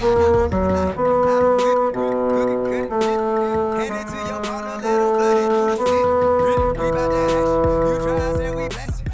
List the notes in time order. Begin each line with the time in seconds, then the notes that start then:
0.00 A#3
0.50 F#3
0.95 B3
1.92 B2
2.89 A3
3.88 G#3
4.82 A3
5.77 B3
6.76 E3